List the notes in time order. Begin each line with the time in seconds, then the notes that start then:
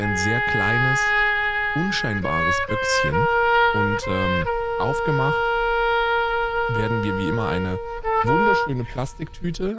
0.00 G#4
2.23 C#5
2.68 C5
3.12 A#4
4.02 C5
4.45 A#4
8.03 A4
8.25 A#4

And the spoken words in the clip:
ein sehr kleines, unscheinbares Böckschen. Und ähm, aufgemacht werden wir wie immer eine wunderschöne Plastiktüte,